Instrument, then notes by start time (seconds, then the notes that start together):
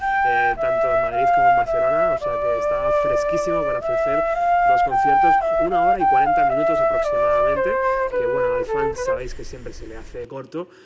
flute
0.00 G5
0.56 E5
1.11 F5
1.65 E5
2.20 D5
3.81 E5
4.34 F5
4.90 G5
5.41 E5
5.69 F5
5.99 G5
6.25 F5
6.49 E5
7.03 D5
7.56 C5
8.11 B4
8.67 A4
8.96 B4
9.05 C5